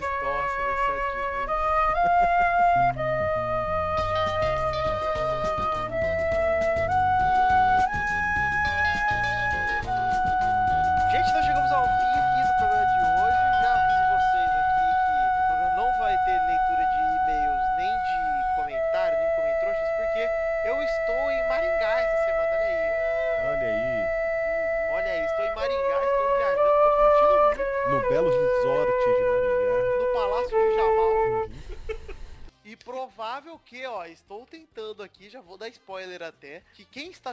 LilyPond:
\new Staff \with { instrumentName = "flute" } { \time 4/4 \tempo 4 = 61 cis''4. dis''8 f''4 dis''4~ | dis''2 e''4 fis''4 | gis''2 fis''2~ | fis''1~ |
fis''2. e''4~ | e''1~ | e''2 cis''4 d''4 | cis''8 b'2~ b'8 a'4 | }